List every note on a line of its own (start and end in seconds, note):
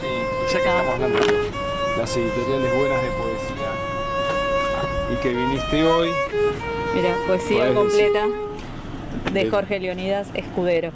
0.00 0.98 C5
0.98 1.49 G#4
1.52 2.03 C#5
2.05 3.56 C5
3.56 5.32 C#5
5.32 5.55 A#4
5.55 6.03 D#5
6.03 6.29 C#5
6.31 6.56 G#4
6.59 7.58 A#4
7.58 8.59 G#4